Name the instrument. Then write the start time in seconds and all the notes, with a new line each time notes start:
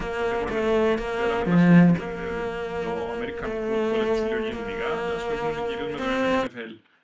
cello
0.00 A#3
0.49 A3
0.98 A#3
1.45 F3
1.98 A#3
3.43 A3
4.52 A#3
5.98 C4